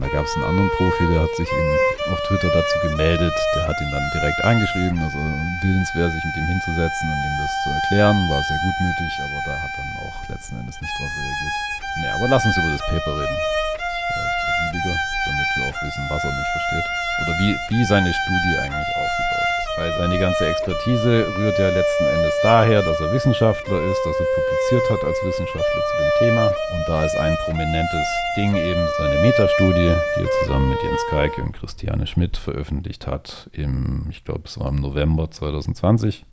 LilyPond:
\new Staff \with { instrumentName = "violin" } { \time 4/4 \tempo 4 = 61 ais'4. c''8 d''4 dis''8. f''16~ | f''4 g''2.~ | g''2. gis''4 | g''4 dis''4 f''4 g''4 |
f''2 g''4 f''4 | dis''4 d''2. | c''2 d''4 dis''4 | f''4 d''4.~ d''16 c''16 ais'4 | }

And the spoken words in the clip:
Da gab es einen anderen Profi, der hat sich in, auf Twitter dazu gemeldet. Der hat ihn dann direkt angeschrieben, also willenswert, sich mit ihm hinzusetzen und ihm das zu erklären. War sehr gutmütig, aber da hat dann auch letzten Endes nicht drauf reagiert. Mehr, aber lass uns über das Paper reden. Ist vielleicht ergiebiger, damit wir auch wissen, was er nicht versteht oder wie, wie seine Studie eigentlich aufgebaut ist. Weil seine ganze Expertise rührt ja letzten Endes daher, dass er Wissenschaftler ist, dass er publiziert hat als Wissenschaftler zu dem Thema. Und da ist ein prominentes Ding eben seine Metastudie, die er zusammen mit Jens Geike und Christiane Schmidt veröffentlicht hat im, ich glaube, es war im November 2020.